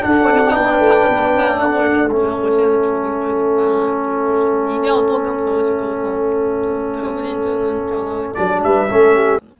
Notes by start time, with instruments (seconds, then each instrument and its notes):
0.00 trombone D4, tuba D4, horn A4, trumpet F#5
0.30 tuba C4
0.53 tuba B3, horn B4, trumpet G5
0.79 tuba A3
1.09 tuba B3
1.34 tuba C#4
1.59 tuba D4, horn A4, trumpet F#5
2.10 tuba A3, trombone C#4, trumpet E5
8.33 tuba F#3, trombone D4, trumpet D5
8.63 tuba G3, horn B4, trumpet E5
8.88 tuba A3, trombone C#4, horn A4
9.15 horn G4